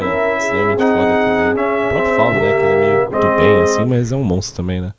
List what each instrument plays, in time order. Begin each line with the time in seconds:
0.00 tuba C#4, trombone E4, horn A#4, trumpet E5
0.39 horn G#4
0.76 tuba C4, trombone D#4, trumpet F#5
1.53 tuba C#4, trombone C#4, trumpet E5
1.96 trombone C4
2.31 tuba C#3, trombone A#3, horn G4
3.07 tuba G#3, trombone C4, horn G#4, trumpet D#5